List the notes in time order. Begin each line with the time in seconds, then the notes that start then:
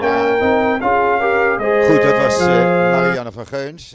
0.00 A#3 C#4 A#4 G5
0.39 C4 D#4
0.80 C#4 F4 G#4 F5
1.19 G4 A#4
1.58 G#3 G#4 C5 D#5
2.37 F3 F5